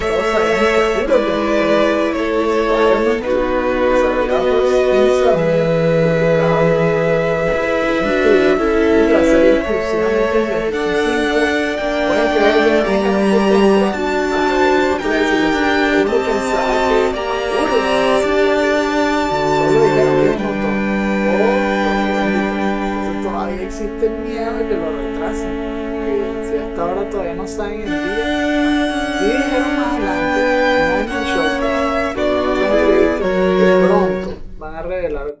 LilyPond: <<
  \new Staff \with { instrumentName = "violin" } { \time 4/4 \tempo 4 = 56 e''4 d''4 cis''4 b'4 | dis''4 e''2.~ | e''2 fis''4 g''4 | ais''4 a''4 g''4 a''4 |
ais''4 a''2 g''4~ | g''2 e''2~ | e''2 fis''2 | g''4 fis''8 e''8 d''4 cis''4 | }
  \new Staff \with { instrumentName = "violin" } { \time 4/4 cis''4 b'4 a'4 fis'4 | b'1 | a'8 b'8 cis''4 d''2~ | d''4. c''8 ais'4 dis''4 |
d''2~ d''8 c''8 b'4~ | b'2 a'2~ | a'1 | b'4 cis''4 fis'8 gis'8 ais'4 | }
  \new Staff \with { instrumentName = "viola" } { \time 4/4 a'4 e'2 dis'4 | fis'4 gis'2~ gis'8 fis'8 | e'4 a'2 d'4 | g'4 fis'4 g'4. fis'8 |
g'2 fis'4 d'4~ | d'2 cis'2~ | cis'2 d'2~ | d'4 cis'4 d'8 e'8 fis'4 | }
  \new Staff \with { instrumentName = "cello" } { \time 4/4 a4 gis4 a4 b4~ | b4 e2 e'8 d'8 | cis'4 a4 d'4 ais8 a8 | g4 d'4 dis'8 d'8 c'4 |
ais8 c'8 d'4 d4 g4~ | g2 a2~ | a2 d'4 cis'4 | b4 ais4 b4 fis4 | }
>>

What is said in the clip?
todos sabíamos que a juro tenían que mencionar. Spider-Man 2. Desarrollado por Insomniac, publicado por, por PlayStation Studios. Y va a salir exclusivamente en PlayStation 5. ¿Pueden creer que no dijeron fecha de estreno? Ah, eso fue otra desilusión. Todo el mundo pensaba que a juro iban a decir cuándo iba a salir. Solo dijeron que es en otoño. Fall 2023. Entonces todavía existe el miedo de que lo retrasen. Porque si a esta hora todavía no saben el día, bueno. Sí dijeron más adelante, no en el showcase, sino en otras entrevistas, que pronto van a revelar